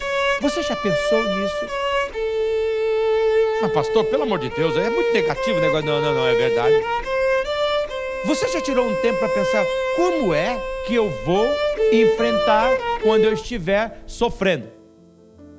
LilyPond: \new Staff \with { instrumentName = "violin" } { \time 4/4 \tempo 4 = 143 cis''4 d''2. | cis''4 a'2.~ | a'2~ a'8. ais'4~ ais'16~ | ais'8. c''4 ais'2 a'16~ |
a'16 ais'8 c''4 d''4 c''4~ c''16~ | c''1~ | c''2. d''4 | a'4 d''4 c''8 ais'8 a'4 | }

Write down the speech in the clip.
Você já pensou nisso? Mas, pastor, pelo amor de Deus, é muito negativo o negócio. Não, não, não, é verdade. Você já tirou um tempo para pensar como é que eu vou enfrentar quando eu estiver sofrendo?